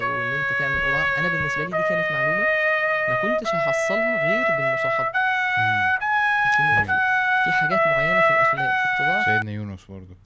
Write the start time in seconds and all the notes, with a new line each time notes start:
0.00 C#5
1.71 D#5
3.44 E5
5.13 F#5
6.00 G#5
6.86 F#5
7.70 E5
8.56 F#5